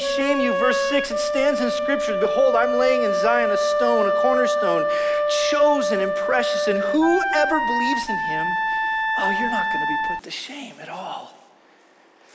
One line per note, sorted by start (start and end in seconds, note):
0.00 1.07 C#5
1.09 6.98 D5
6.99 7.50 G5
7.50 8.04 A#5
8.06 10.19 A5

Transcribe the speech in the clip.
shame you, verse 6, it stands in scripture Behold, I'm laying in Zion a stone, a cornerstone, chosen and precious, and whoever believes in him, oh, you're not going to be put to shame at all.